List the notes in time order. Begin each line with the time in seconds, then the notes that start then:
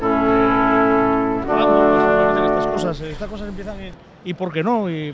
0.00 A2 C#4 E4 A4
1.43 D3 A3 D4 F#4